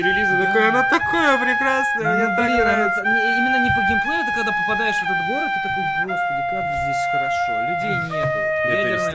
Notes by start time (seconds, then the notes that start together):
0.00 G5
0.98 G#5
2.02 F5
3.04 G5
4.04 G#5
5.03 G5
6.08 F5
8.09 D#5